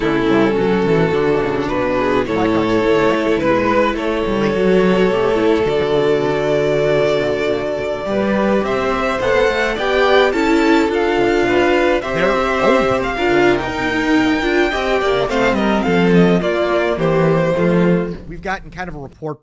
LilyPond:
<<
  \new Staff \with { instrumentName = "violin" } { \time 4/4 \tempo 4 = 106 a'2. b'4 | cis''2 b'4 cis''4~ | cis''2 d''2~ | d''2.~ d''16 e''8.~ |
e''16 fis''4 g''4 a''4 f''8.~ | f''4~ f''16 e''4.~ e''16 f''4 | g''2. f''8 dis''8 | f''8 dis''8 d''4 c''2 | }
  \new Staff \with { instrumentName = "violin" } { \time 4/4 e'4 fis'2~ fis'8 gis'8 | a'2 b'4 a'4~ | a'1~ | a'2~ a'16 b'4 c''8.~ |
c''4~ c''16 d''4 a'4.~ a'16~ | a'16 b'4 c''2 ais'8.~ | ais'2 dis''8 d''8 c''8 ais'8 | a'4 f'4 g'4 f'4 | }
  \new Staff \with { instrumentName = "viola" } { \time 4/4 cis'2 d'2 | e'1 | fis'4 g'8 e'8 fis'2~ | fis'2~ fis'16 g'4.~ g'16~ |
g'16 a'4 g'4 e'4 f'8.~ | f'4~ f'16 g'2 f'8. | dis'4. f'8 g'4 c'4~ | c'4 ais2 a4 | }
  \new Staff \with { instrumentName = "cello" } { \time 4/4 a8 g8 fis8 e8 d8 cis8 b,4 | a,4 a4 gis4 a8 g8 | fis4 a4 d2~ | d2~ d16 g4 c'8.~ |
c'16 b8 a8 b4 cis'4 d'8.~ | d'4~ d'16 c'2 d'8. | dis'4. d'8 c'8 ais8 a8 g8 | f4 ais4 e4 f4 | }
>>